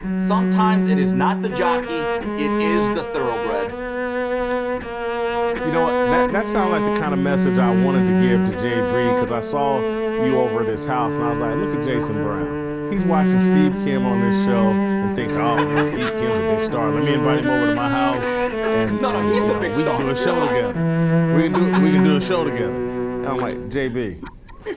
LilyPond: \new Staff \with { instrumentName = "cello" } { \time 4/4 \tempo 4 = 81 fis2 b8 ais8 gis4 | ais4 b4. ais4 b8~ | b8 gis4 fis2 b8~ | b8 a2 d4.~ |
d4. fis4 g4.~ | g8 d4 a4 d4 d'8 | cis'8 b8 a8 gis4 ais8 b4 | e4 fis4 b,2 | }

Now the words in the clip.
sometimes it is not the jockey, it is the thoroughbred. You know what? That that sounded like the kind of message I wanted to give to Jay Breed because I saw you over at his house and I was like, look at Jason Brown. He's watching Steve Kim on this show and thinks, oh man, Steve Kim's a big star. Let me invite him over to my house and, No, no, and, you know, we can do a show together. We can do we can do a show together. And I'm like, JB,